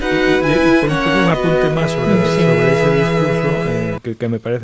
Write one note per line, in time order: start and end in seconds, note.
0.00 0.40 D#4
0.00 0.46 F#4
0.00 0.88 B4
0.00 0.42 F#5
0.40 0.85 E4
0.40 0.88 E4
0.40 0.87 G#5
0.88 1.30 A#3
0.88 1.32 C#4
0.88 1.33 C#5
0.88 1.31 F#5
1.30 1.75 B3
1.30 1.76 F#4
1.30 3.98 B4
1.30 1.76 D#5
1.76 3.98 E3
1.76 3.98 G#4
1.76 3.98 E5